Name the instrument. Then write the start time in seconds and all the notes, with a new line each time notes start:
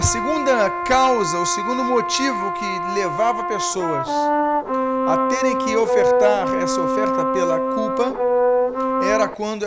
trombone
0.00 F4
3.79 E4
4.06 D4
4.67 C4
5.84 B3
6.39 C4
8.16 B3
8.72 C4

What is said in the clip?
segunda causa, o segundo motivo que levava pessoas a terem que ofertar essa oferta pela culpa era quando